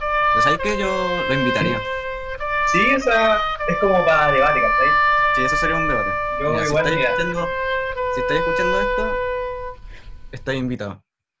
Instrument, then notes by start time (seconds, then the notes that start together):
oboe
0.00 D5
0.58 C5
2.39 D5
3.00 D#5
3.58 D5
6.77 B4
7.35 C5
7.95 B4